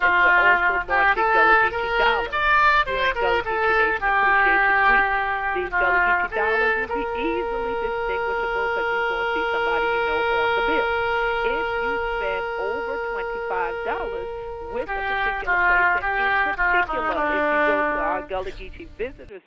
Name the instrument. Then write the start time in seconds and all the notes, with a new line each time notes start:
oboe
0.00 F4
0.89 G4
1.15 A4
1.71 A#4
2.32 D5
2.85 C5
3.14 A#4
3.44 A4
4.00 G4
5.70 F4
6.30 A4
6.88 A#4
14.86 G4
15.45 F4
16.01 G4
16.57 F4
16.87 D#4
17.14 D4